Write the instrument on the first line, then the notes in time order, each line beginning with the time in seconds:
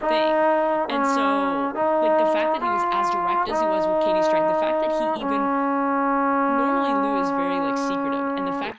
trombone
0.01 D#4
0.88 C#4
1.74 D#4
2.60 F4
3.49 D#4
5.19 C#4